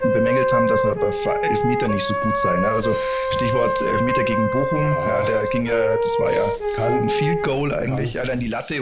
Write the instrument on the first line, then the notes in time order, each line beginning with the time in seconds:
flute
0.00 C5
0.95 G#4
1.87 C#5
2.82 C5
5.64 A#4
6.59 G#4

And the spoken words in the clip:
bemängelt haben, dass er bei Elfmeter nicht so gut sei. Ne? Also Stichwort Elfmeter gegen Bochum, ah, ja, der ging ja, das war ja kann, ein Field Goal eigentlich, allein die Latte